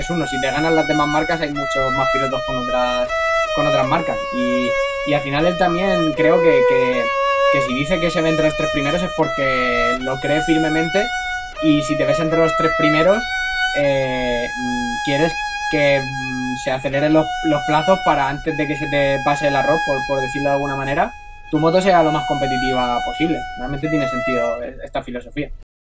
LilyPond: \new Staff \with { instrumentName = "violin" } { \time 4/4 \tempo 4 = 78 fis''2 e''4 dis''4 | e''8 dis''8 cis''2 dis''4 | b'4 cis''4 dis''2 | e''4 fis''2 dis''4 |
e''4 fis''4 gis''2~ | gis''2 fis''2 | gis''1 | fis''2. e''4 | }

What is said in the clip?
es uno. Si te ganan las demás marcas, hay muchos más pilotos con otras, con otras marcas. Y, y al final él también creo que, que, que, si dice que se ve entre los tres primeros es porque lo cree firmemente. Y si te ves entre los tres primeros, eh, mm, quieres que mm, se aceleren los, los, plazos para antes de que se te pase el arroz, por, por decirlo de alguna manera, tu moto sea lo más competitiva posible. Realmente tiene sentido esta filosofía.